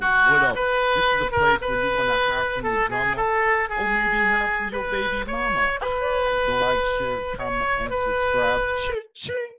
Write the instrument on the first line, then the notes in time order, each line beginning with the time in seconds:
oboe
0.00 F#4
0.55 B4
1.31 A#4
1.61 B4
2.63 A4
2.90 G#4
3.16 A4
3.69 G#4
4.72 B4
5.27 C#5
5.81 B4
7.38 C#5
7.89 B4